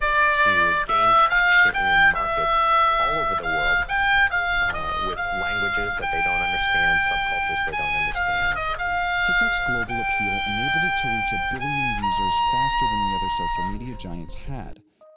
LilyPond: \new Staff \with { instrumentName = "oboe" } { \time 4/4 \tempo 4 = 140 d''2 e''4 f''4 | g''4 e''2. | f''4 g''4 f''4 dis''4 | f''2 g''2~ |
g''2 gis''4 f''4 | dis''8 f''2~ f''8 g''4~ | g''2. gis''4 | ais''1 | }